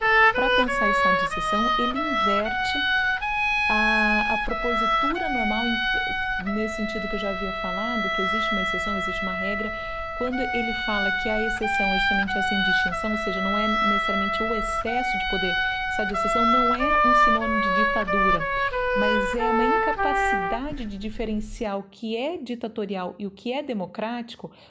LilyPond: \new Staff \with { instrumentName = "oboe" } { \time 4/4 \tempo 4 = 93 a'8 b'8 cis''4 dis''4 e''8. fis''16~ | fis''4 gis''2 e''4 | fis''2 e''2~ | e''1 |
fis''2 g''4 fis''4 | e''2. fis''4~ | fis''4 e''4 d''4 cis''4 | d''8 cis''8 b'4 a'4 g'4 | }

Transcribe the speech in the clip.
para pensar estado de exceção, ele inverte a, a propositura normal, nesse sentido que eu já havia falado, que existe uma exceção, existe uma regra, quando ele fala que a exceção é justamente essa indistinção, ou seja, não é necessariamente o excesso de poder, essa exceção não é um sinônimo de ditadura, mas é uma incapacidade de diferenciar o que é ditatorial e o que é democrático,